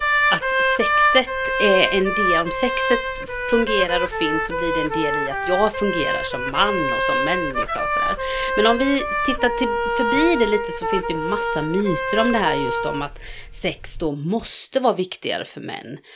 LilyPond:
\new Staff \with { instrumentName = "oboe" } { \time 4/4 \tempo 4 = 147 d''4 c''4 d''4 c''4~ | c''4 d''4 c''2 | b'4 c''8 b'8 a'4 b'4 | a'4 g'4 c''4. b'8 |
c''2~ c''8 d''16 e''16 d''4 | c''2 d''4 ais'4~ | ais'2~ ais'8 a'8 ais'4~ | ais'4 c''4. ais'4. | }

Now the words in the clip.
att sexet är en del, om sexet fungerar och finns så blir det en del i att jag fungerar som man och som människa och sådär. Men om vi tittar till, förbi det lite så finns det ju massa myter om det här just om att sex då måste vara viktigare för män.